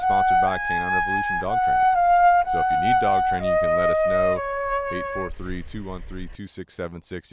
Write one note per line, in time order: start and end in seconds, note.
0.00 0.46 F#5
0.46 1.43 G#5
1.47 1.95 F#5
1.95 2.43 F5
2.43 3.39 F#5
3.39 4.35 D#5
4.35 5.32 C#5